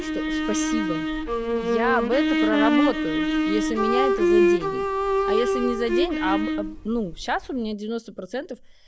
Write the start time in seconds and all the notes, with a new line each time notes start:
0.00 D#4
1.26 A#3
2.11 D#4
2.50 D4
2.91 D#4
3.75 G4
4.18 F4
4.61 G4
5.88 F4
6.10 D#4